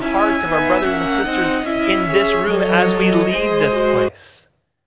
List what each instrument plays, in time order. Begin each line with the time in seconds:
0.00 cello C#4, viola E4, violin E5 G#5
0.43 cello B3, viola D#4
0.83 cello A#3, viola C#4, violin F#5
1.24 cello C4, viola D#4, violin D#5
1.63 cello C#4, viola E4, violin E5
2.07 viola G#4, violin C#5
2.47 cello F#3, viola A4, violin D#5
3.31 cello G#3, viola G#4, violin C5
3.72 viola F#4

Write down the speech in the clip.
hearts of our brothers and sisters in this room as we leave this place.